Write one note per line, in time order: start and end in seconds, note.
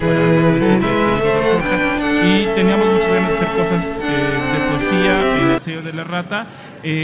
0.00 0.60 E3
0.00 1.18 E4
0.00 0.58 G#4
0.00 0.80 B4
0.59 0.80 F#3
0.59 0.79 A4
0.80 1.19 G#3
0.80 1.20 B4
0.80 1.40 E5
1.18 1.59 A3
1.18 1.58 A4
1.18 1.62 C5
1.43 1.59 F#5
1.59 1.81 B3
1.59 2.42 D4
1.59 2.01 B4
1.59 1.99 G5
1.81 1.98 C#4
1.98 2.38 D4
1.98 4.77 A4
1.98 2.39 F#5
2.40 4.00 A3
2.40 4.02 C#4
2.40 3.99 E5
3.99 4.39 D4
3.99 5.20 D4
3.99 4.79 F#5
4.39 4.79 C4
4.77 5.18 B3
4.77 5.57 G4
4.77 5.19 G5
5.18 5.38 C4
5.18 5.39 C4
5.18 5.58 E5
5.39 5.58 B3
5.39 5.58 E4